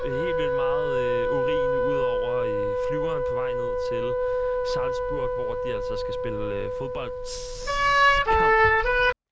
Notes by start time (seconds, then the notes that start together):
0.00 B4
7.66 C#5
8.26 A4
8.84 B4